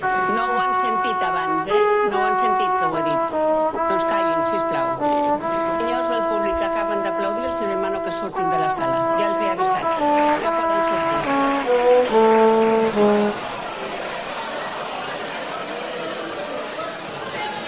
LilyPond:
\new Staff \with { instrumentName = "trombone" } { \time 4/4 \tempo 4 = 144 fis'1 | gis'4 fis'2 e'4 | dis'4 e'2. | d'4 e'2.~ |
e'1 | fis'4 e'2 fis'8 e'8 | d'4 e'2 cis'4 | b4 a2 gis4 | }